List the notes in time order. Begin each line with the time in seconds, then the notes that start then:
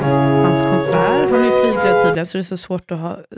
0.00 C#3 E4 G#4 C#5
0.86 F#3 F#4 A#4
1.28 B3 B4 D#5
1.72 G#3 G#4 F5